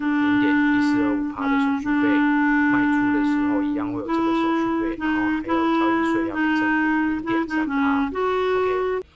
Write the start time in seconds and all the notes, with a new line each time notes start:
0.00 D4
1.37 C#4
1.82 D4
4.05 E4
4.97 D#4
5.45 E4
6.31 D#4
7.23 E4
7.46 D#4
7.66 C#4
8.11 F#4